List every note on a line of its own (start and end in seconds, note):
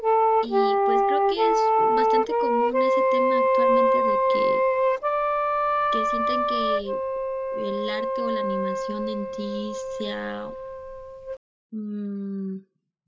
0.00 0.45 A4
0.48 1.34 G4
1.34 2.25 A4
2.26 2.71 A#4
2.71 4.99 C5
5.01 6.82 D5
6.82 11.36 C5